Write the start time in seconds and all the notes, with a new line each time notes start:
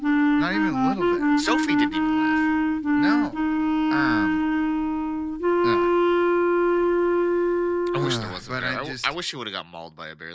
0.00 D4
0.49 D#4
0.70 C4
0.98 F4
1.18 D4
1.42 D#4
1.65 D4
1.89 D#4
2.81 D4
3.32 D#4
5.39 F4